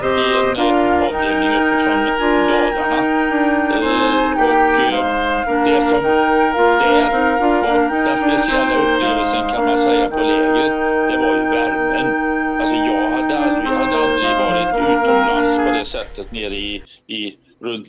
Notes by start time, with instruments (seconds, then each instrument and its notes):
0.00 bassoon C4, clarinet G4, oboe C5, flute D#5
0.55 bassoon D4, clarinet F4, oboe A#4, flute F5
1.09 bassoon D#4, clarinet D#4, flute G5
2.18 bassoon D4, clarinet F4, flute G#5
2.72 clarinet D#4, bassoon D#4, flute G5
3.29 bassoon D4
3.81 bassoon C4, oboe C5, flute G#5
4.36 bassoon A#3, oboe G4, flute G5
4.89 bassoon G#3, oboe C5, flute F5
5.46 bassoon A#3, clarinet D4, oboe A#4
6.00 bassoon D#3, clarinet D#4, flute G5
6.53 bassoon A#3, clarinet F4, flute F5
6.82 clarinet D4
7.10 bassoon C4, clarinet D#4
7.39 bassoon D4, clarinet F4
7.64 bassoon A#3, clarinet D4
7.88 bassoon D#4, clarinet D#4, flute G5
8.20 bassoon D4
8.47 bassoon C4, oboe C5
8.72 bassoon A#3
9.00 bassoon G#3, flute F5
9.54 bassoon A#3, clarinet D4, oboe A#4
10.09 bassoon D#3, clarinet D#4, flute G5
12.57 bassoon D#4
13.36 bassoon D4
13.63 bassoon C4, oboe C5
13.91 bassoon A#3
14.21 bassoon G#3, flute F5
14.47 bassoon F3
14.71 bassoon A#3, clarinet D4, oboe A#4
15.01 clarinet C4
15.29 clarinet D4
15.56 oboe G#4